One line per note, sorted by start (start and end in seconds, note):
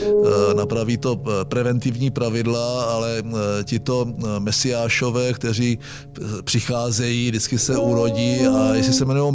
0.00 0.60 G#3
0.60 7.70 C#3
7.73 8.36 C#4
8.36 9.01 C4